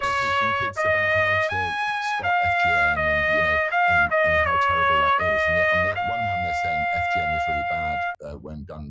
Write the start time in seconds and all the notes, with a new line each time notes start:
0.00 C#5
0.76 D#5
1.48 G#5
2.23 F5
2.96 D#5
3.71 F5
4.10 D#5
4.45 C#5
5.19 D#5
5.95 F5